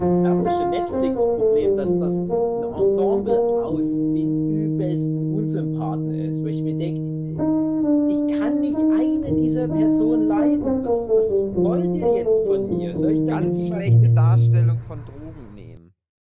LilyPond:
\new Staff \with { instrumentName = "tuba" } { \time 4/4 \tempo 4 = 130 f4 f'4 c'8 ais8 a8 g8 | f4 ais4 g4 ais4 | dis1~ | dis1 |
dis'4 d'2 dis'4 | dis4 dis'4. d'8 c'8 ais8 | a8 g8 f4 ais8 a8 g8 f8 | dis4 f4 ais,2 | }